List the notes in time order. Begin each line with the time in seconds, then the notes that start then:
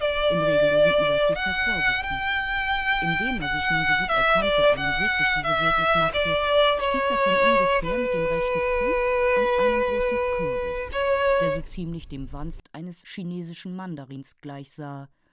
0.00 D5
1.35 F#5
2.02 G5
3.41 F#5
4.08 E5
4.41 D5
4.77 F#5
5.43 E5
6.13 D5
6.79 C#5
7.82 B4
10.92 C#5